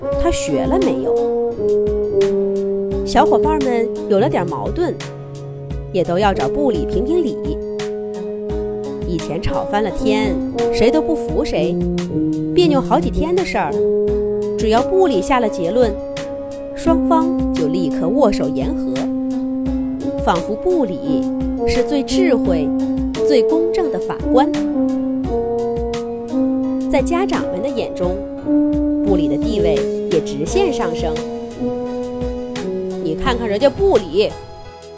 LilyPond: \new Staff \with { instrumentName = "tuba" } { \time 4/4 \tempo 4 = 57 cis'8 c'8 ais8 gis8 g4 gis4 | cis2 gis2~ | gis4 cis'8 c'8 ais4 f8 dis8 | f8 fis8 gis4 cis'2 |
c'2. cis'4 | c'8 ais8 c'4 a4 d'8 c'8 | ais4 c'4 cis'4 d'4 | gis4 ais4 b4 fis4 | }